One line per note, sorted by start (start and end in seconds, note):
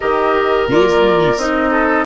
0.00 0.70 D#3
0.00 0.68 G4
0.00 1.70 A#4
0.00 0.69 D#5
0.68 1.36 A#3
0.68 1.37 F4
0.68 1.38 D5
1.36 2.05 C4
1.36 2.05 D#4
1.36 2.05 D#5
1.70 2.05 A4